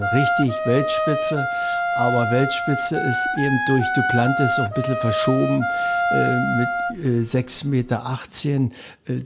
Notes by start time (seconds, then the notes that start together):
0.00 F5
0.47 D#5
1.34 F5
2.92 F#5
3.36 G#5
3.79 F#5
4.23 F5
4.70 D#5
5.59 F5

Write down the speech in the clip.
richtig Weltspitze. Aber Weltspitze ist eben durch Duplantis auch ein bisschen verschoben mit 6,18 Meter.